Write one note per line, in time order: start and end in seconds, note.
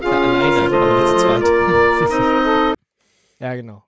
0.00 0.71 C#4
0.00 2.07 F4
0.00 0.34 G#4
0.00 0.69 F5
0.39 0.69 A#4
0.69 1.40 A3
0.69 1.38 C5
0.69 1.40 D#5
1.40 2.10 A#3
1.40 2.42 A#4
1.40 2.09 D5
2.07 2.75 C4
2.07 2.75 D#4
2.07 2.75 D#5
2.42 2.75 A4